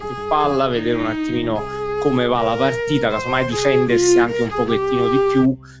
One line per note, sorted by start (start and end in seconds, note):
0.00 0.74 G#4
0.76 1.54 D#4
1.55 2.33 G#4
2.36 3.11 A#4
3.11 3.50 C5
3.50 3.89 G#4
3.89 4.28 F4
4.29 4.48 A#4
4.50 4.67 G#4
4.67 5.45 G4